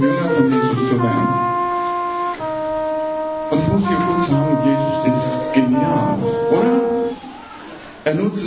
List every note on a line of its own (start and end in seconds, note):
0.00 0.24 C5
0.26 0.50 A#4
0.50 0.74 A4
0.75 0.98 G4
0.98 2.38 F4
2.38 3.81 D#4
3.84 4.29 F4
4.29 5.71 D#4
5.71 6.19 D4
6.19 7.14 A#3